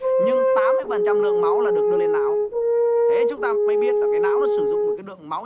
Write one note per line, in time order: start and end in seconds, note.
0.00 0.83 C5
0.84 2.50 G#4
2.52 3.35 A#4
3.37 4.99 G#4